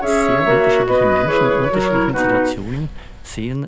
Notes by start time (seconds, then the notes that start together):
0.00 C#4 G#4 C#5 E5
0.45 A#3 F#4
0.86 B3 B4 D#5
1.25 E3 G#4 C#5
1.69 F#3 F#4 A#4
1.90 E4
2.12 B2 D#4 F#4 B4